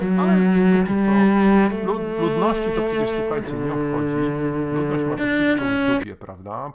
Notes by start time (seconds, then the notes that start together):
0.00 F#3
0.86 G3
1.70 A3
3.46 D3
5.17 D4
5.58 C#4